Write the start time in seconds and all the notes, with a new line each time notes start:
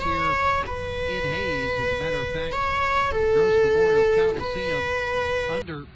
0.00 C#5
0.66 B4
2.52 C#5
3.11 A4
4.39 B4